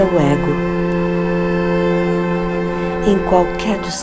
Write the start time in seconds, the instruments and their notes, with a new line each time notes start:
0.00 cello F3, viola F4, violin A4 C5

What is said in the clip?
é o ego. Em qualquer dos